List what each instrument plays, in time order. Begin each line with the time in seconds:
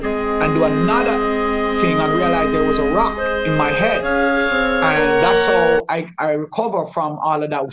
0.00 bassoon G#3, viola C4, clarinet G#4, oboe D#5
3.12 viola G#4, clarinet C5
4.01 bassoon C#4, clarinet C#5, oboe F5
4.49 bassoon C4
4.92 bassoon A#3, viola A#4, oboe F#5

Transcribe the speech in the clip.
and do another thing and realize there was a rock in my head. And that's how I, I recover from all of that.